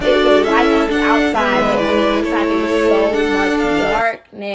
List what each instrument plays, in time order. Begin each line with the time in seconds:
0.00 cello D4, viola F#4, violin A4 D5
0.43 cello C#4, viola E4, violin E5
0.89 viola D4, cello D4, violin F#5
1.33 cello G#3, viola B3, violin B4 E5
1.76 viola E4, violin D5
2.22 cello A3, violin A4 C#5
3.11 viola D4, cello D4, violin F#5
3.58 violin F5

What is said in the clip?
it was light on the outside, Yes. but on the inside there was so much Yes. darkness.